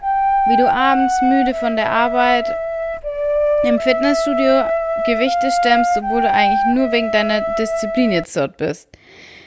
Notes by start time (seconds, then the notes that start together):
0.00 G5
0.75 F#5
1.50 E5
3.02 D5
3.76 E5
5.25 F5
6.01 G5
6.76 E5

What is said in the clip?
Wie du abends müde von der Arbeit im Fitnessstudio Gewichte stemmst, obwohl du eigentlich nur wegen deiner Disziplin jetzt dort bist.